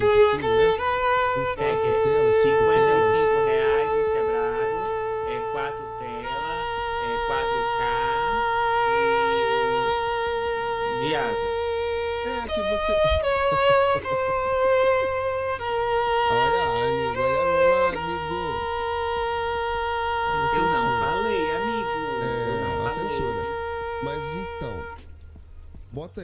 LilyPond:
\new Staff \with { instrumentName = "violin" } { \time 4/4 \tempo 4 = 77 gis'8 a'8 b'4 a'2~ | a'1 | ais'1~ | ais'1 |
dis''4 cis''4 c''2 | ais'2 c''4 ais'4~ | ais'1~ | ais'1 | }